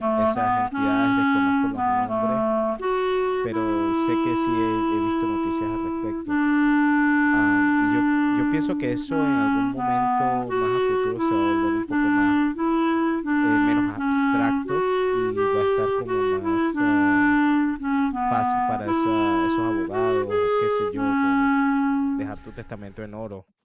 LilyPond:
\new Staff \with { instrumentName = "clarinet" } { \time 4/4 \tempo 4 = 86 a8 b8 cis'4. b8 a4 | fis'4 e'2.~ | e'4 d'2.~ | d'4 cis'4 b4 fis'4 |
e'4 d'4 e'4 d'4 | cis'4 fis'4 g'4 fis'8 e'8 | d'4. cis'8 b4 e'4~ | e'8 fis'8 gis'4 cis'2 | }